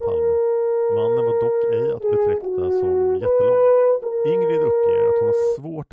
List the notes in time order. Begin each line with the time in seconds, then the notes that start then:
0.00 A#4
2.00 G#4
2.43 F#4
3.21 B4
4.02 A#4